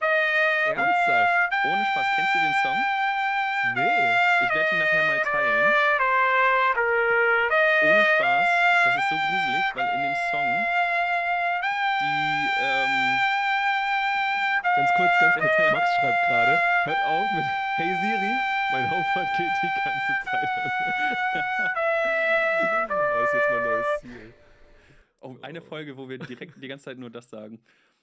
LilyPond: \new Staff \with { instrumentName = "trumpet" } { \time 4/4 \tempo 4 = 80 dis''4 f''4 g''2~ | g''4 f''4 dis''4 d''4 | c''4 ais'4 dis''4 f''4 | g''4 f''2~ f''8 g''8~ |
g''2.~ g''8 f''8~ | f''8 dis''8 f''4. g''4.~ | g''2. fis''4~ | fis''4 e''4. d''4. | }